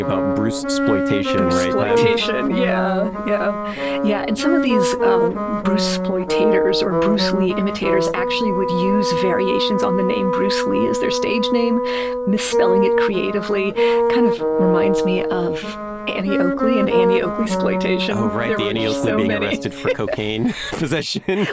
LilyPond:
\new Staff \with { instrumentName = "bassoon" } { \time 4/4 \tempo 4 = 96 cis4 cis'4 c'4 ais8 gis8 | fis4 gis4 cis4 cis'8 b8 | ais8 gis8 fis4 dis4 e8 fis8 | gis8 e8 b2.~ |
b1 | ais4 gis4 ais4 dis4~ | dis4 gis4 cis'8 c'8 ais8 gis8 | fis4 gis4 cis2 | }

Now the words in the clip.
about Bruce exploitation, right? Exploitation, yeah, yeah, yeah. And some of these um, Bruce exploitators or Bruce Lee imitators actually would use variations on the name Bruce Lee as their stage name, misspelling it creatively. Kind of reminds me of Annie Oakley and Annie Oakley exploitation. Oh, right. There the Annie Oakley so being many. arrested for cocaine possession.